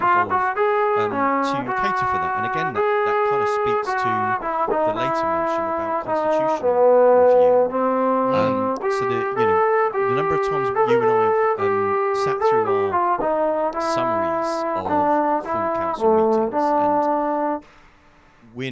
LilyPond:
\new Staff \with { instrumentName = "trombone" } { \time 4/4 \tempo 4 = 109 f'8 fis'8 gis'4 cis'4 fis'4~ | fis'4 gis'2 fis'4 | e'8 dis'8 e'2 dis'4 | b2 c'2 |
g'4 a'4 g'4. a'16 ais'16 | a'4 g'4. a'8 g'8 f'8 | dis'4 e'2 d'4 | e'4 a4 d'2 | }